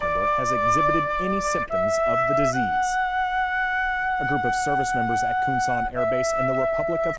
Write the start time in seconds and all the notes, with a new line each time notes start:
0.00 D5
1.69 E5
2.52 F#5
5.94 E5